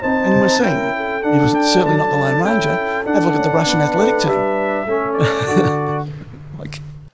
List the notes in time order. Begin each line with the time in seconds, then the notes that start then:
0.00 C4 D#4 C5 A5
0.61 C#4 E4 A#4 G5
0.96 A4
1.22 D4 F#5
1.54 G5
1.85 F#3 A5
2.44 C#4 E4 G5
3.05 D4 F#5
3.35 C#4
3.65 B3 B4
3.96 A3
4.25 G3 E5
4.85 A3 C#4 A4
5.13 D5
5.46 D3 F#4